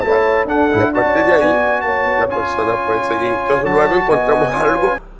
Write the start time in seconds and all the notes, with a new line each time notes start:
0.00 A3 E4 C#5 A5
0.44 D4 A4 F#5
0.71 E4
0.93 F#4 D5 A5
1.04 C#4
1.39 B3 G#5
1.81 A#3 C#5 A5
2.04 B3
2.27 C#4 F4 G#5
3.64 F#3 F#4 A5
4.08 B3 D#5 G#5
4.52 C#4 F4 C#5
4.75 B4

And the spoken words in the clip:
agarra. Y a partir de ahí la persona puede seguir. Entonces luego encontramos algo